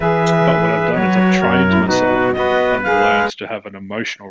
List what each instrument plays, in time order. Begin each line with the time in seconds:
0.00 cello E3, saxophone G#4, trumpet B4, clarinet E5
0.93 cello F#3, saxophone F#4, clarinet C#5
1.40 cello F#2, trumpet A#4
1.67 saxophone E4
1.84 cello B2, saxophone D#4, trumpet F#4, clarinet B4
2.32 cello B3, saxophone F#4, trumpet B4, clarinet D#5
2.83 cello A#3, saxophone G#4, clarinet F5
3.09 cello G#3